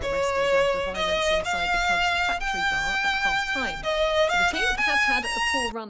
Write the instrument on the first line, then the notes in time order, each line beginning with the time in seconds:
violin
0.02 C#5
0.94 D#5
1.44 F5
2.40 G5
3.83 D#5
4.29 F5
4.53 F#5
4.77 G#5
5.23 A#5